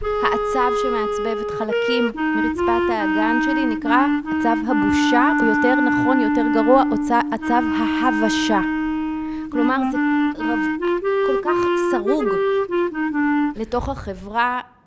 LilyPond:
\new Staff \with { instrumentName = "clarinet" } { \time 4/4 \tempo 4 = 142 gis'1 | ais'4 dis'4 f'4 dis'4~ | dis'4 d'4 dis'4 d'4~ | d'1~ |
d'4. dis'2~ dis'8~ | dis'2~ dis'8 d'8 c'8 d'8~ | d'8 dis'4 f'8 g'4 f'4~ | f'8 g'16 gis'16 g'4 f'8 dis'8 d'4 | }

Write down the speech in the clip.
העצב שמעצבב את חלקים מרצפת האגן שלי נקרא עצב הבושה, או יותר נכון, יותר גרוע, עצב- עצב ההבשה. כלומר, זה רב, כל כך סרוג לתוך החברה,